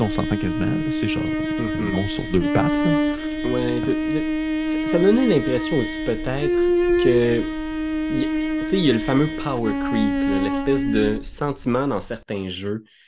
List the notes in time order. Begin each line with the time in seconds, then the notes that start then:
0.00 D#4
2.40 D4
3.17 D#4
6.40 F4
7.23 D#4
9.62 C#4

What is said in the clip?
on s'entend quasiment. C'est genre un mm-hmm. monstre sur deux pattes. Là. Ouais, ça donnait l'impression aussi peut-être que il y a le fameux power creep, l'espèce de sentiment dans certains jeux